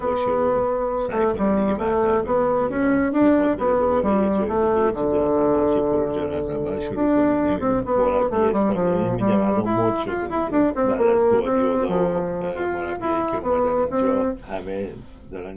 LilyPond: \new Staff \with { instrumentName = "bassoon" } { \time 4/4 \tempo 4 = 134 b2~ b8 a8 g4 | a4 b4 cis'4 d'4 | b4 g4 a4 d4~ | d2.~ d8 d'8~ |
d'4 c'8 b4 a8 g8 f8~ | f8 g4 e'4 f'8 e'8 d'8 | c'8 ais4 c'4 f4. | f'4 e'4 b4 c'4 | }